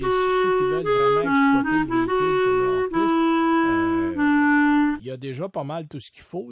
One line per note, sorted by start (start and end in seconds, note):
0.01 0.82 F#4
0.82 1.23 G#4
1.23 1.63 C#4
1.63 1.83 D#4
1.88 2.06 E4
2.06 2.89 F#4
2.90 4.14 E4
4.14 4.97 D4